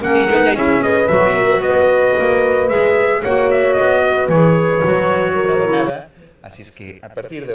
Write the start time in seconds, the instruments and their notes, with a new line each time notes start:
0.00 double bass A#3, clarinet C#4, horn A#4, trumpet F#5
0.27 double bass B3, clarinet D#4
0.54 double bass C#4, clarinet E4, horn G#4, trumpet E5
0.80 clarinet G#4, horn B4, trumpet D#5
1.07 double bass F#3, clarinet F#4, trumpet E5
1.34 horn A#4
1.60 double bass B3, horn B4, trumpet D#5
2.18 double bass A#3
2.68 double bass G#3, clarinet G#4, trumpet E5
3.21 double bass A#3, clarinet F#4, horn C#5, trumpet F#5
3.50 trumpet E5
3.73 double bass B3, trumpet D#5
4.02 horn B4
4.28 double bass E3, clarinet G#4, trumpet C#5
4.84 double bass F#3, clarinet F#4
5.34 horn A#4
5.64 clarinet E4